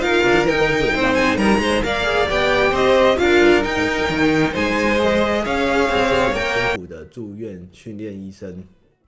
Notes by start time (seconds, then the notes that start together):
0.00 D#4 F4 A#4 F5
0.23 D4
0.48 D#4 G5
0.94 C4 C5
1.14 G#5
1.37 G3 A#4 A#5
1.58 G#3 C5
1.82 A#3 A#4 D5 F5
2.04 G#4
2.28 B3 G4 G5
2.71 C4 C5 D#5
3.16 D4 F4 A#4 F5
3.61 D#4 G5
4.09 D#3
4.51 G#3 C5 G#5
4.98 G#4 D#5
5.44 C#4 C#5 F5
5.89 C4
6.31 A#3 A#4 G5